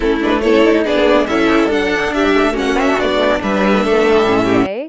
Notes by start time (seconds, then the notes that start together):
0.00 A3 C#4 E4 A4
0.20 D4 B4
0.41 E4 A4 C#5
0.84 B3 D4 G#4 D5
1.26 C#4 E4 A4 E5
1.67 D4 F#5
2.13 G4 E5
2.53 A#3 C#4 F#4 F#5
2.79 E5
2.96 B3 D4 D5
3.42 G3 B4 E5
3.83 A3 A4
4.24 A2 C#4
4.44 G4